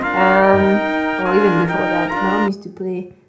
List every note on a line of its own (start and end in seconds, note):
0.00 0.43 D4
0.00 0.40 F4
0.00 2.48 A#4
0.00 0.42 F5
0.40 1.23 D#4
0.40 1.26 D#4
0.40 1.25 G5
1.25 1.68 D4
1.25 1.67 F4
1.25 1.66 G#5
1.68 2.09 D#4
1.68 2.10 D#4
1.68 2.08 G5
2.08 2.48 D4
2.08 2.48 F4
2.08 2.48 A#5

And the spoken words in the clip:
Um, or even before that, my mom used to play.